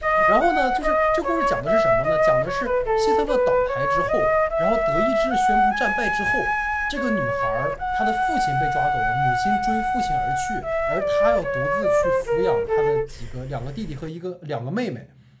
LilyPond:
\new Staff \with { instrumentName = "flute" } { \time 4/4 \tempo 4 = 147 dis''4 fis''4 dis''4 cis''4 | e''4 dis''4 cis''8 b'8 a'4 | b'4 cis''4 dis''4 e''4~ | e''4 fis''4 gis''2~ |
gis''4 cis''2 fis''4~ | fis''1~ | fis''2 e''4 d''4 | cis''4 d''8 c''8 ais'4 a'4 | }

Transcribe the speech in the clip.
然后呢，就是这故事讲的是什么呢？讲的是希特勒倒台之后，然后德意志宣布战败之后。这个女孩，她的父亲被抓走了，母亲追父亲而去，而她要独自去抚养她的几个两个弟弟和一个两个妹妹。